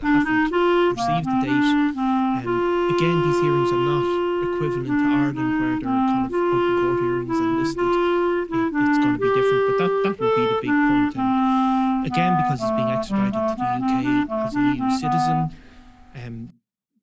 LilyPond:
\new Staff \with { instrumentName = "clarinet" } { \time 4/4 \tempo 4 = 124 d'8 dis'8 f'4 ais8 c'8 d'4 | c'4 f'2.~ | f'2 d'4 dis'4 | c'4 f'2 e'4 |
f'4. e'8 d'4 g'4~ | g'4 a'4 d'4 c'4~ | c'4 b4 a4 g8 a8 | b8 c'8 d'8 a8 d'8 c'8 b4 | }